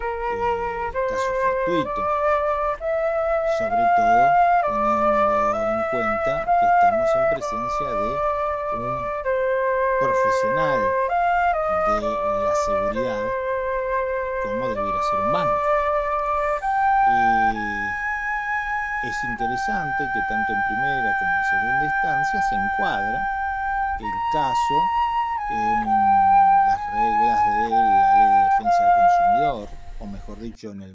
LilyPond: \new Staff \with { instrumentName = "flute" } { \time 4/4 \tempo 4 = 65 ais'4 c''4 d''4 e''4 | f''4 d''4 e''4 f''8 e''8 | d''2 c''2 | f''8 dis''8 d''4 c''2 |
d''2 g''4 gis''4~ | gis''4 g''2.~ | g''2 ais''4. gis''8 | g''4 gis''4 g''4 f''4 | }